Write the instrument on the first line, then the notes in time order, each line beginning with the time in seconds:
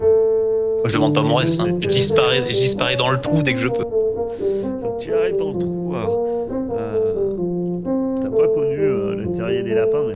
tuba
0.00 A3
0.92 D3
1.39 E3
1.57 F3
1.83 G3
2.09 A3
2.30 B3
2.52 G3
2.77 C#4
3.24 D4
3.46 C4
3.68 A#3
3.90 A3
4.15 A#3
4.40 G3
4.62 C4
4.81 A#3
5.07 A3
5.30 G3
5.53 F3
6.02 A#3
6.49 C4
6.68 A#3
6.91 A3
7.15 G3
7.37 F3
7.84 C4
8.31 A3
8.77 G3
9.24 F3
9.46 G3
9.68 A3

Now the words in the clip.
Je demande pas mon reste. hein. cette, Je, disparais, je disparais dans le trou dès que je peux. Donc tu arrives dans le trou. euh, T'as pas connu euh, le terrier des lapins, mais